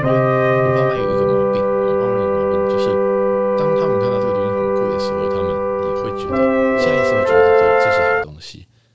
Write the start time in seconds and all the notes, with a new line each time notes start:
0.00 C3 C5 D#5
0.06 G4
0.96 G3 B4 D5
6.28 C4 C5 E5
6.78 B3
7.24 A3 A4 F5